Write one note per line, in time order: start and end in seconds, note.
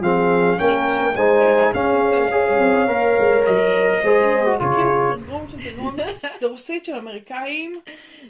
0.00 0.57 F3
0.00 0.57 C4
0.00 0.59 G#4
0.00 0.59 F5
0.57 1.16 A#3
0.57 1.14 C#4
0.57 1.15 A#4
0.57 1.15 G5
1.15 1.73 G#3
1.15 1.74 D#4
1.15 1.72 C5
1.15 1.72 G#5
1.73 2.59 C#4
1.73 2.31 C#4
1.73 2.31 G#4
1.73 3.45 F5
2.31 2.87 G#4
2.31 4.03 C#5
2.59 2.87 C4
2.87 3.16 A#3
2.87 4.01 A#4
3.18 3.47 G#3
3.45 4.02 F#3
3.45 4.60 D#5
4.02 4.59 G#3
4.02 4.46 G#4
4.02 4.60 C5
4.46 4.59 F#4
4.59 5.17 C#3
4.59 5.16 F4
4.59 5.17 G#4
4.59 5.19 C#5